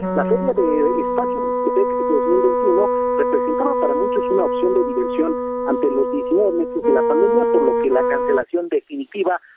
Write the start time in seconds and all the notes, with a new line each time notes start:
0.00 F#3
0.54 B3
6.82 A#3
7.89 B3